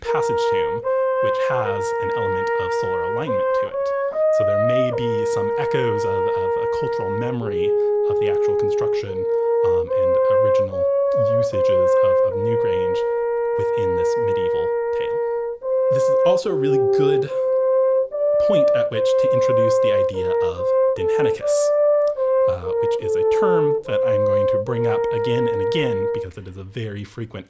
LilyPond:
\new Staff \with { instrumentName = "horn" } { \time 4/4 \tempo 4 = 73 ais'4 c''4 ais'2 | c''8 cis''8 dis''4 ais'2~ | ais'4 gis'2 ais'4 | c''4 cis''4 c''4 ais'4~ |
ais'2. c''4 | g'4 c''4 d''4 c''4~ | c''8 ais'8 c''8 a'8 d''4 c''8 ais'8 | a'4 c''4 ais'2 | }